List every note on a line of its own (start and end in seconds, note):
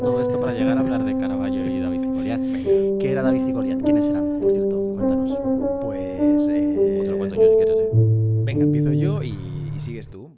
0.00 0.57 B3
0.57 2.63 C4
2.65 3.22 G3
3.22 3.81 C4
3.83 4.40 D4
4.40 4.99 G3
5.00 5.29 C4
5.29 5.44 C#4
5.44 5.58 C4
5.60 6.18 C#4
6.18 6.74 D4
6.74 7.33 G3
7.35 7.91 A3
7.91 8.50 A2
8.53 9.11 D3